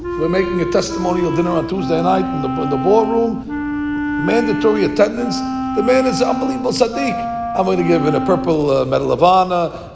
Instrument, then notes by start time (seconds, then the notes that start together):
clarinet
0.00 F4
0.85 E4
1.73 C4
3.46 D4
5.14 C4
6.88 A#3
7.70 C4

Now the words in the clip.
we're making a testimonial dinner on Tuesday night in the, in the ballroom. Mandatory attendance. The man is an unbelievable Sadiq. I'm going to give him a purple uh, medal of honor.